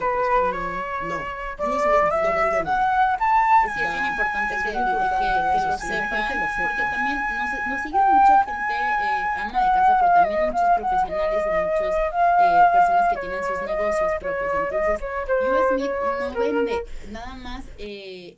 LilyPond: \new Staff \with { instrumentName = "flute" } { \time 4/4 \tempo 4 = 114 b'4 cis''2 d''4 | e''4 fis''4 a''4 gis''4~ | gis''4 fis''2 gis''4~ | gis''2. g''4 |
gis''2 fis''4 f''8 dis''8 | f''8 fis''8 dis''2 f''4~ | f''4 cis''4 dis''4 cis''4 | dis''8 cis''8 c''4 cis''4 ais'4 | }